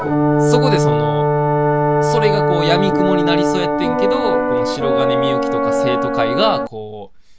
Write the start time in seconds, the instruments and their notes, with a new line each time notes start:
0.00 tuba D3, horn A4, trumpet F#5
0.06 trombone D4
2.89 tuba D4
3.82 tuba B3, horn B4
4.77 tuba A#3, trombone C#4, horn C#5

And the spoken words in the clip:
そこでその、それがこう闇雲になりそうやってんけど、この白金みゆきとか生徒会がこ